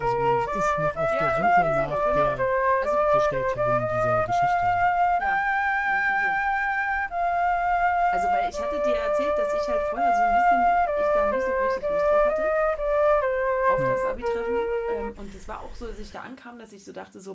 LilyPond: \new Staff \with { instrumentName = "flute" } { \time 4/4 \tempo 4 = 127 ais'4 d''4 e''4 f''8 e''8 | d''4 c''4 d''4 c''8 d''8 | dis''4 f''2 g''4~ | g''2. f''4~ |
f''2 d''2~ | d''4 f''2 d''4 | c''4 d''4 dis''4 d''4 | c''2 ais'2 | }